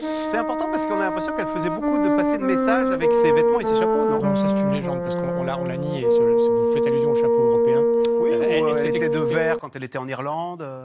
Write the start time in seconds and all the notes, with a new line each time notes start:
0.00 D#4
1.80 D4
2.39 C4
2.99 A#3
3.61 A3
4.21 G3
4.80 F3
5.99 A#3